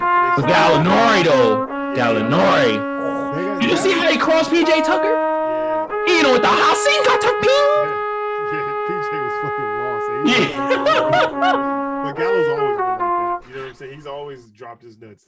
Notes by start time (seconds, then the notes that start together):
0.00 F4
0.42 D#4
0.85 C#4
1.28 C4
1.68 C#4
4.63 D#4
5.90 G#4
10.52 C#4
10.91 D#4
11.31 C#4
12.16 A#4
12.57 G#4
12.78 F#4
12.99 F4